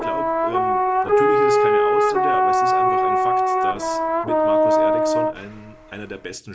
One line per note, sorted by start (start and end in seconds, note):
0.00 0.53 E4
0.53 1.06 F#4
1.08 2.14 G#4
2.14 3.75 F#4
3.75 4.27 E4
4.27 5.34 D#4